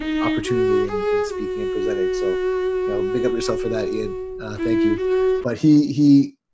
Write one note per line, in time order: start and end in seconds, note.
0.00 0.43 D#4
0.44 0.87 F#4
0.88 1.30 G#4
1.30 4.56 F#4
4.58 4.97 E4
4.97 5.41 F#4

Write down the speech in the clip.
opportunity in, in speaking and presenting. So you know big up yourself for that ian. Uh, thank you. But he he